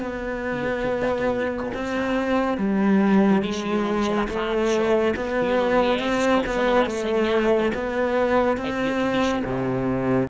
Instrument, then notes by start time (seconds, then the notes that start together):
cello
0.00 B3
1.74 C4
2.57 G3
3.42 G#3
4.28 A3
5.16 B3
5.99 C4
6.46 B3
6.86 A3
7.74 B3
8.57 C4
9.45 C3